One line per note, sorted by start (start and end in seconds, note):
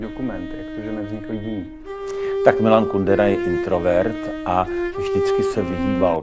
0.00 1.85 D#4
1.85 3.07 G4
3.07 3.69 F4
3.69 4.62 D#4
4.65 4.93 F4
4.93 5.54 G4
5.54 6.15 C4